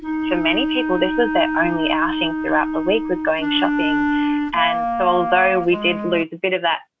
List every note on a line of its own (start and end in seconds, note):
0.00 3.38 D#4
3.38 4.51 D4
4.53 5.66 A#3
5.69 6.23 G#3